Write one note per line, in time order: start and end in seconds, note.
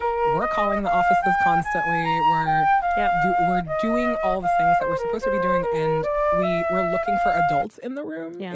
0.00 0.40 A#4
0.40 0.81 D#5
0.84 1.22 F5
1.22 1.62 G5
1.64 2.04 G#5
2.04 2.44 A#5
2.45 2.81 G5
2.81 3.63 F5
3.66 4.37 D#5
4.42 4.79 F5
4.79 4.98 C5
4.98 5.18 A#4
5.21 5.62 C5
5.62 6.03 A#4
6.03 6.42 D5
6.42 7.03 E5
7.03 7.65 F5